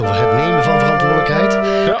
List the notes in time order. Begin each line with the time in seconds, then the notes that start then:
0.00 A3 A4 D5 F5
0.63 G3 A#4
0.95 F3 A4
1.29 G3 A#4 E5
1.62 G4